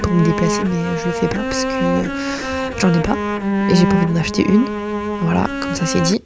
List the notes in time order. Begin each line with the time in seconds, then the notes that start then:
0.00 G#3
0.65 A#3
1.35 C4
2.05 C#4
2.41 C4
2.72 A#3
3.07 G#3
3.41 G3
4.08 G#3
5.45 C#4
5.79 C4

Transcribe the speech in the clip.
pour me déplacer, mais euh, je le fais pas parce que j'en ai pas et j'ai pas envie d'en acheter une. Voilà, comme ça c'est dit.